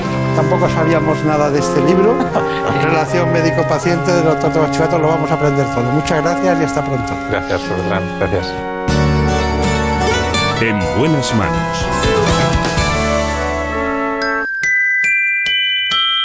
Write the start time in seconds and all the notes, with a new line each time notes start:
0.00 C3 G3 E4 C5
1.54 F3 C4 F4 G#4
2.27 D#3 C#4 G4 A#4
2.70 C#3
3.06 C3 D#4 G#4 D#5
3.82 C#3 C#4 F5
6.12 C#4
7.61 F3 G#5
8.36 F#3 A#4 F#5
10.63 B3 D#4 B4
11.41 E3 E4 G#5
11.78 F#3
12.16 E3
12.91 A3 C#5 E5
13.32 B3
13.70 C#4 A4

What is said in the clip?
tampoco sabíamos nada de este libro. Relación médico-paciente del doctor Chivato, lo vamos a aprender todo. Muchas gracias y hasta pronto. Gracias, Beltrán. Gracias. En buenas manos.